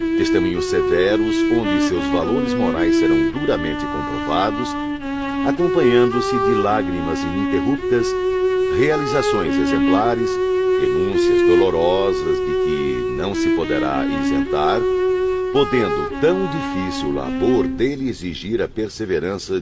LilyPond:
\new Staff \with { instrumentName = "viola" } { \time 4/4 \tempo 4 = 108 e'4 fis'4 e'4 d'8 cis'8 | b4 e'4 d'2~ | d'4 cis'4 fis'4 g'4 | cis'2 fis'2 |
gis'4 cis'4 fis'2 | f'4 fis'2. | e'8 dis'8 cis'4 fis'2 | gis'4 cis'2 c'4 | }